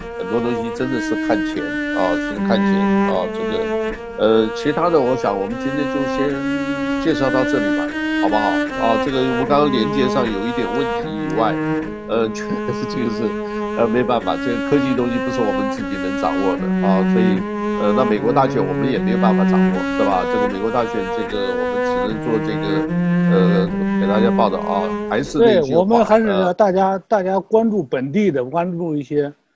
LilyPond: \new Staff \with { instrumentName = "cello" } { \time 4/4 \tempo 4 = 76 ais4 dis'4 d'4 g4 | a4 ais2 c'4 | cis'4 d'4 dis'8 d'8 c'8 ais8 | gis4 ais4 dis4 gis4~ |
gis2 cis'4 c'4 | cis'4 fis4 gis4 cis4 | fis4 cis'8 b8 ais4 b4 | dis4 f4 g4 gis4 | }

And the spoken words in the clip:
很多东西真的是看钱啊，就是看钱啊。这个，呃，其他的，我想我们今天就先介绍到这里吧，好不好？啊，这个我们刚刚连接上有一点问题以外，呃，这个是，呃，没办法，这个科技东西不是我们自己能掌握的啊，所以，呃，那美国大选我们也没有办法掌握，是吧？这个美国大选，这个我们只能做这个。呃，给大家报道啊，还是对，我们还是要大家大家关注本地的，关注一些